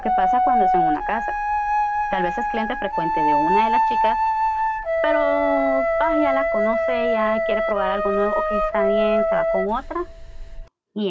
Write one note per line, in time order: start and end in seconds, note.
0.00 0.97 F#5
0.97 2.90 G#5
2.90 4.84 A5
4.84 7.74 E5
7.74 8.71 D#5
8.71 9.68 E5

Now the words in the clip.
¿qué pasa cuando es en una casa? Tal vez es cliente frecuente de una de las chicas, pero ya la conoce, ya quiere probar algo nuevo, ok, está bien, se va con otra y